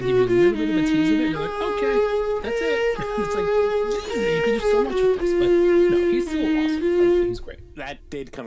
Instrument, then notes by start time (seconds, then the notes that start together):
viola
0.00 F#4
0.27 F4
0.54 D#4
1.34 G#4
2.45 A#4
2.96 G#4
4.09 A#4
4.59 G#4
4.90 F#4
5.19 F4
6.26 D#4
6.81 F4